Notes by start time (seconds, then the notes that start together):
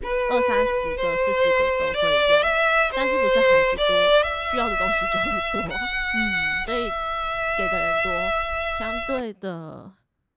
0.03 B4
0.97 C5
1.94 D5
2.42 E5
2.91 C5
3.77 D5
4.23 E5
5.70 F#5
6.67 E5